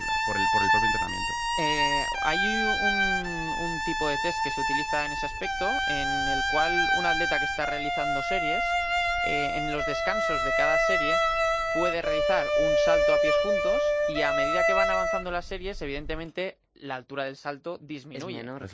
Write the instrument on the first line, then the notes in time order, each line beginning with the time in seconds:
violin
0.00 A5
1.08 A#5
2.14 G5
3.24 A5
5.42 G5
7.61 F5
9.77 E5
12.02 D5
14.14 E5